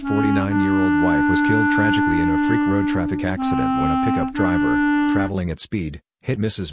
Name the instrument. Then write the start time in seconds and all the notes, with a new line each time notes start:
clarinet
0.00 C#4
0.46 D4
3.35 C4
4.32 D4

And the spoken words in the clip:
49-year-old wife was killed tragically in a freak road traffic accident when a pickup driver, traveling at speed, hit Mrs.